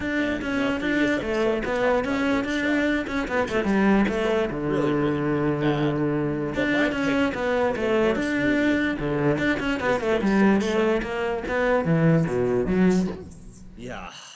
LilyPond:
\new Staff \with { instrumentName = "cello" } { \time 4/4 \tempo 4 = 147 d'4 cis'4 d'4 a4 | b4 cis'4 d'4. cis'8 | b8 a8 g4 a4 d4~ | d1 |
d'4 cis'4 b4 a4 | d'2 d4 d'8 cis'8 | b8 a8 g4 a4 ais4 | b4 e4 b,4 fis4 | }